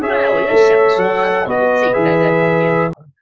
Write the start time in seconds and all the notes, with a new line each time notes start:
0.00 C#4 G#4 C#5 E5
0.48 A3 A4
0.96 F#3 F#5
1.45 B3 F#4 B4 D#5
1.92 E3 G#4 E5